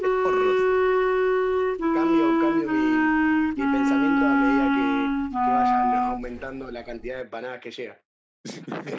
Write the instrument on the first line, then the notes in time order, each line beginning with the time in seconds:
clarinet
0.00 F#4
1.78 E4
2.64 D#4
3.56 C#4
5.31 B3